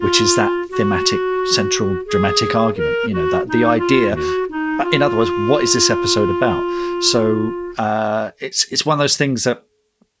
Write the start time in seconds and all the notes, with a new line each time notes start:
0.00 F4
0.69 F#4
2.05 G#4
2.76 A#4
3.10 F#4
3.45 D#4
3.76 F4
4.13 F#4
4.48 D#4
4.81 F4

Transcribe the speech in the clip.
which is that thematic central dramatic argument. You know, that the idea, mm. in other words, what is this episode about? So uh, it's it's one of those things that